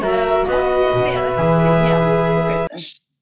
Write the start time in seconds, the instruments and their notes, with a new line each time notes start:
0.00 double bass F#3, viola F#4, flute A#4, clarinet E5
0.46 double bass B3, flute B4, clarinet D#5
0.93 double bass B2
1.14 clarinet E5
1.37 double bass E3, viola G#4